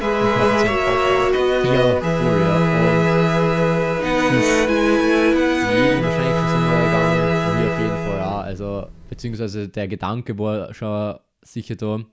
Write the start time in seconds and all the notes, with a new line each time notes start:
0.00 G#3 G#4 B4 E5
0.65 A#3 F#4 C#5
1.32 B3 B4 D#5
2.00 E3 G#4 E5
3.99 B3 D#4 F#5
4.34 A3
4.67 G#3 E4 G#5
4.99 A3
5.32 B3 F#5
5.69 D#4
5.97 E3 G#4 E5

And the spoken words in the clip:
Man kommt Ah. in so einen Kaufrausch. Ja, voll, ja. Und es ist. Ist jeden wahrscheinlich schon so mal ergangen, mir auf jeden Fall auch. Also, beziehungsweise der Gedanke war schon sicher da.